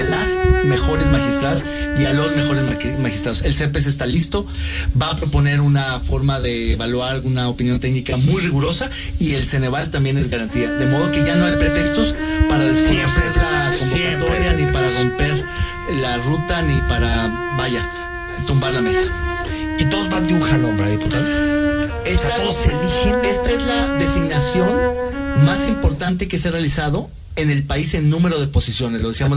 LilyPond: \new Staff \with { instrumentName = "cello" } { \time 4/4 \tempo 4 = 74 fis'4 cis'4 d'2 | cis'1~ | cis'1~ | cis'4 d'2 dis'4 |
f'4 fis'2 f'4~ | f'2. fis'8 f'8 | dis'2 d'4 ais4 | b4 cis'4 b4 cis'4 | }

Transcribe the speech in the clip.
las mejores magistradas y a los mejores magistrados. El CEPES está listo, va a proponer una forma de evaluar una opinión técnica muy rigurosa y el Ceneval también es garantía. De modo que ya no hay pretextos para desconocer la convocatoria ni para romper la ruta ni para, vaya, tumbar la mesa. Y todos van de un jalón, ¿verdad, diputado? Esta, O sea, todos se eligen. esta es la designación más importante que se ha realizado en el país en número de posiciones, lo decíamos